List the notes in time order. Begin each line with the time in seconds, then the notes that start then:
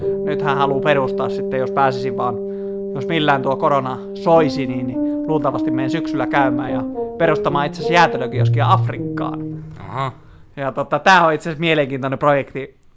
0.00 G3
4.36 C4
4.92 D4
5.49 D#4
6.34 D4
6.67 C4
6.94 A#3
7.21 G#3
7.48 F3
7.80 A#3
8.33 A#2
8.95 D#3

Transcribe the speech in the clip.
nyt hän haluaa perustaa sitten, jos pääsisin vaan, jos millään tuo korona soisi, niin, niin luultavasti menen syksyllä käymään ja perustamaan itse asiassa jäätelökioskia Afrikkaan. Aha. Ja tota, tämä on itse asiassa mielenkiintoinen projekti.